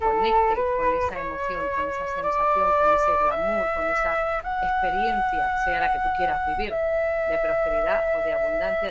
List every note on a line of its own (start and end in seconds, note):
0.00 0.55 A4
0.55 1.10 B4
1.14 2.23 C#5
2.23 3.30 D5
3.30 4.41 E5
4.43 6.65 F#5
6.69 8.89 E5